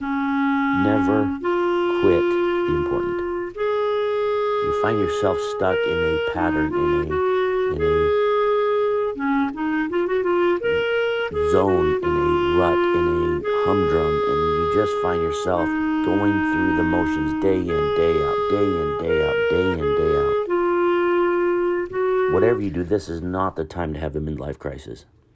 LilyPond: \new Staff \with { instrumentName = "clarinet" } { \time 4/4 \tempo 4 = 85 cis'2 f'2~ | f'4 gis'2. | ais'4 dis'8 f'8 fis'4 gis'4~ | gis'4 cis'8 dis'8 f'16 fis'16 f'8 ais'4 |
gis'8 fis'8 f'2 gis'4~ | gis'2 dis'2~ | dis'4 gis'2 ais'4 | gis'4 f'2 fis'4 | }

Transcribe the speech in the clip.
never quit the important. You find yourself stuck in a pattern, in a in a zone, in a rut, in a humdrum, and you just find yourself going through the motions day in, day out, day in, day out, day in, day out. Whatever you do, this is not the time to have a midlife crisis.